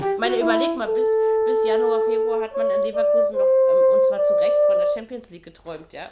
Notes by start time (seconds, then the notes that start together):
0.01 G4
0.22 F#4
0.40 E4
0.84 A4
2.51 C#5
2.93 D5
3.33 C5
4.16 D5